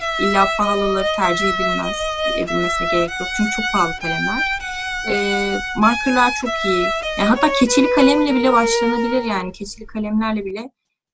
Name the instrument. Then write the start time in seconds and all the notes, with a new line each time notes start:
violin
0.00 E5
0.62 D#5
1.21 E5
1.82 D#5
2.47 E5
3.08 F#5
4.00 G5
4.59 F#5
5.81 G#5
6.45 E5
7.02 D#5
7.35 C#5
7.66 B4
8.27 A#4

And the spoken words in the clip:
İlla pahalıları tercih edilmez, edilmesine gerek yok. Çünkü çok pahalı kalemler. Ee, markerlar çok iyi. Yani hatta keçeli kalemle bile başlanabilir yani. Keçeli kalemlerle bile